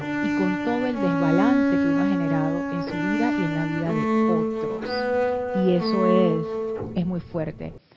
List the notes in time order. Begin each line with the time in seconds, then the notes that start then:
0.00 D4
0.94 C#4
2.89 D4
3.87 A3
4.84 B3
5.80 A3